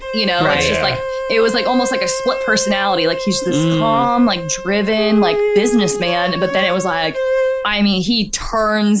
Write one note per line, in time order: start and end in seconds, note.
0.00 4.94 C5
4.94 6.04 G#4
6.04 7.13 C#5
7.13 7.68 C5